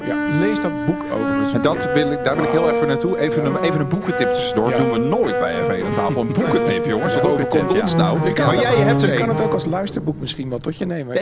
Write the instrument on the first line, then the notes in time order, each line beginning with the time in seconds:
double bass
0.00 D4
1.15 C#4
1.74 B3
2.33 A#3
3.48 F#3
4.08 B3
4.66 A#3
5.26 B3
5.52 A#3
5.83 G#3
6.43 A#3
6.98 B3
7.58 F#3
7.87 E3
8.17 D#3
8.43 B2
8.72 C#3
9.30 D#3